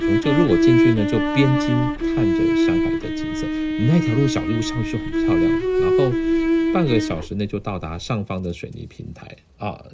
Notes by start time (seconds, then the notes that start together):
0.00 E4
0.23 D4
0.48 E4
0.96 D4
2.00 E4
3.01 D#4
5.12 E4
5.60 F#4
6.10 E4
6.85 D#4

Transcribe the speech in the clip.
从这个入口进去呢，就边惊探着山海的景色。你那条路小路上去就很漂亮了。然后半个小时内就到达上方的水泥平台啊。